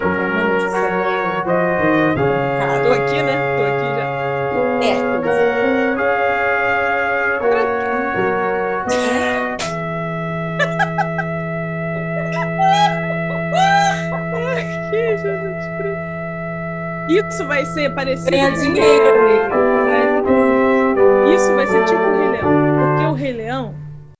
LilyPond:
<<
  \new Staff \with { instrumentName = "trumpet" } { \time 4/4 \tempo 4 = 83 ais'4 cis''4 dis''4 f''4~ | f''2.~ f''16 fis''8.~ | fis''16 f''2 cis''4.~ cis''16~ | cis''16 dis''4 e''2~ e''8.~ |
e''1~ | e''1~ | e''4. d''8 c''4 d''4 | e''4 d''2~ d''8 c''8 | }
  \new Staff \with { instrumentName = "horn" } { \time 4/4 ais'2 c''4 cis''4~ | cis''1~ | cis''2.~ cis''16 ais'8.~ | ais'16 b'2.~ b'8.~ |
b'1~ | b'1~ | b'2 a'4 g'4~ | g'2 a'8 g'8 fis'4 | }
  \new Staff \with { instrumentName = "trombone" } { \time 4/4 cis'4 fis'2 gis'4~ | gis'2.~ gis'16 ais'8.~ | ais'16 gis'2 fis'4.~ fis'16~ | fis'4~ fis'16 gis'2~ gis'8.~ |
gis'1~ | gis'1~ | gis'2 e'8 f'8 e'8 d'8 | c'4 b4 a4 d'4 | }
  \new Staff \with { instrumentName = "tuba" } { \time 4/4 fis2 f8 dis8 cis4~ | cis2~ cis16 b4 ais8 c'16~ | c'16 cis'2 ais4 fis8.~ | fis16 b4 e2~ e8.~ |
e1~ | e1~ | e2 a4 b4 | c'4 g4 fis4 d4 | }
>>